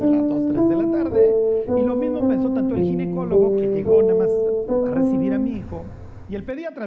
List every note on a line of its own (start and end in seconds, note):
0.00 0.55 D4
0.56 1.10 E4
1.11 1.65 A3
1.68 2.20 B3
2.20 2.74 C4
2.75 3.29 F3
3.30 3.84 G3
3.85 4.67 A3
4.68 4.94 B3
4.94 5.48 C4